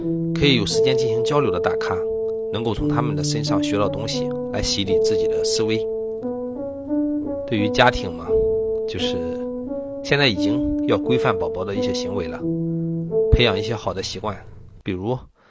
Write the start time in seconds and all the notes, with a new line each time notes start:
0.00 E3
0.70 A3
2.77 D3
3.46 D4
3.82 C#4
4.12 B3
4.86 A3
6.22 B3
6.55 C#4
6.87 D4
7.25 C#4
7.57 B3
8.26 A3
8.98 B3
9.66 C#4
10.35 D4
11.03 A3
11.74 B3
12.39 E3
13.10 A3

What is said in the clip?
可以有时间进行交流的大咖，能够从他们的身上学到东西，来洗礼自己的思维。对于家庭嘛，就是现在已经要规范宝宝的一些行为了，培养一些好的习惯，比如